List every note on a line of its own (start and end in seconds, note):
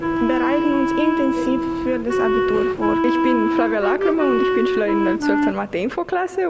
0.00 2.05 E4
2.06 2.75 F#4
2.77 3.78 E4
3.78 3.96 F#4
3.97 4.15 G4
4.15 4.83 F#4
4.83 5.18 E4
5.18 5.52 D4